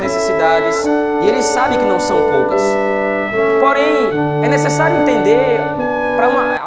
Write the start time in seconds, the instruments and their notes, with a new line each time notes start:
0.00 tuba C#4, trombone E4, horn A4, trumpet E5
0.82 tuba D4, trombone D4, trumpet F#5
1.24 tuba C#4
1.66 tuba B3, horn B4
2.10 tuba A3
2.48 tuba G3, trumpet E5
3.32 tuba A3, trombone C#4, horn A4
4.10 tuba D3, trombone D4, trumpet F#5
4.96 tuba D4
5.34 tuba C#4
5.76 tuba B3, horn B4, trumpet G#5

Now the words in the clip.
necessidades e ele sabe que não são poucas. Porém, é necessário entender para uma